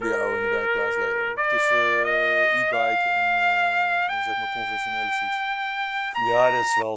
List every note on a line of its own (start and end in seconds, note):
0.00 1.36 A#4
1.36 2.04 D5
2.04 2.72 D#5
2.72 4.08 F5
4.08 6.13 G5
6.14 6.82 A#5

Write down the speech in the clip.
bij jou in de werkplaats, Leo? Tussen uh, e-bike en, uh, en zeg maar conventionele fiets? Ja, dat is wel